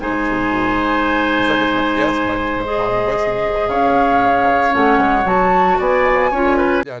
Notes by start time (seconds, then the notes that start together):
0.00 G#3 D#4 C5 G#5
2.63 G#4 D#5
3.68 C#4 C#5 F5
4.70 A3 C#4 F#5
4.98 G#3
5.25 F#3 F#4 A5
5.78 B3 D5 G#5
6.30 C#4 F4 C#5
6.57 B4